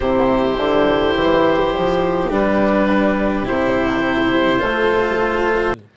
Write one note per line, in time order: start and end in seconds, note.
0.00 0.56 C3
0.00 2.29 E4
0.00 4.60 G4
0.00 2.30 C5
0.56 1.14 D3
1.15 1.73 E3
1.76 2.31 F3
2.29 3.46 G3
2.29 3.45 D4
2.29 3.47 B4
3.45 4.62 C3
3.45 4.59 E4
3.45 5.74 C5
4.59 5.74 A3
4.59 5.74 F4
4.59 5.74 A4